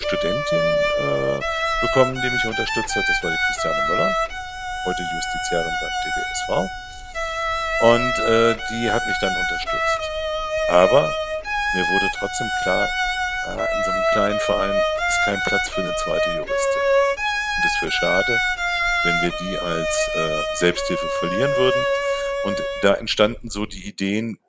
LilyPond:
\new Staff \with { instrumentName = "violin" } { \time 4/4 \tempo 4 = 84 d''2 e''4 fis''8 g''16 a''16 | g''8 fis''8 e''4 fis''2~ | fis''2 e''2 | fis''4. e''8 dis''2 |
gis''4 fis''2 e''4 | dis''4 f''8 fis''8 dis''4 cis''4 | gis''4 fis''4 f''4 dis''4~ | dis''4 cis''2. | }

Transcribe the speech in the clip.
Studentin äh, bekommen, die mich unterstützt hat. Das war die Christiane Möller, heute Justiziarin beim DBSV. Und äh, die hat mich dann unterstützt. Aber mir wurde trotzdem klar, äh, in so einem kleinen Verein ist kein Platz für eine zweite Juristin. Und es wäre schade, wenn wir die als äh, Selbsthilfe verlieren würden. Und da entstanden so die Ideen,